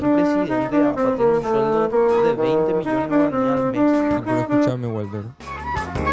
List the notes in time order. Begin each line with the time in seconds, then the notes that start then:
0.00 D4
0.48 D#4
0.71 D4
0.95 C4
1.17 A#3
1.42 A3
1.90 A#3
2.35 D#3
2.84 D#4
3.09 D4
3.30 C4
3.74 D4
4.25 D#4
4.48 D4